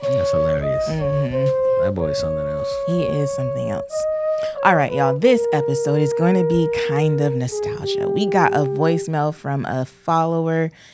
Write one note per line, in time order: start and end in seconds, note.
0.00 0.61 C#5
0.61 0.93 D#5
0.98 1.30 C#5
1.31 1.96 C5
1.97 3.90 C#5
3.90 4.55 D#5
4.55 4.87 C#5
4.88 5.21 B4
5.21 7.48 A#4
7.48 7.80 G#4
7.80 9.10 G4